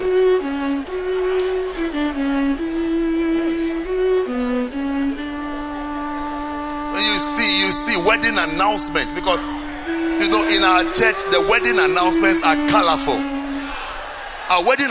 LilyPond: \new Staff \with { instrumentName = "viola" } { \time 4/4 \tempo 4 = 140 fis'4 cis'4 fis'2 | e'8 d'8 cis'4 e'2~ | e'4 fis'4 b4 cis'4 | d'1~ |
d'1~ | d'2. e'4~ | e'4. fis'8 g'4 fis'4 | e'4 d'4 cis'2 | }